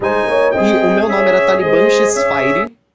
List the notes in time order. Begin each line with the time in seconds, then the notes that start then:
0.00 G#3 D#4 C5 G#5
0.26 A#3 C#5
0.51 C4 G#4 D#5 G5
1.06 C#4 C#5 E5
1.59 G#3 C5 D#5
2.12 C#4 C#5 E5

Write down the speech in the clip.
E o meu nome era Taliban X Fire,